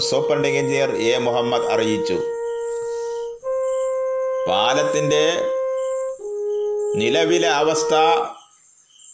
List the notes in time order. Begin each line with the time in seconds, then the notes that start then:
0.00 A#4
3.42 C5
6.19 G#4
7.57 A#4